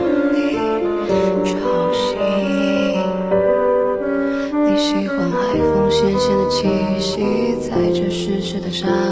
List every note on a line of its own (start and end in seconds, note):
0.00 0.53 C#4
0.54 0.80 A3
0.82 1.07 G#3
1.07 1.60 F#3
1.60 2.13 B3
2.13 2.40 G#3
2.40 2.92 C#4
2.92 3.45 F#3
3.45 3.98 B3
3.99 4.50 C#4
4.50 5.03 D4
5.05 5.29 C#4
5.29 5.56 B3
5.57 6.10 A#3
6.11 6.64 B3
6.64 7.17 F#3
7.19 7.72 B2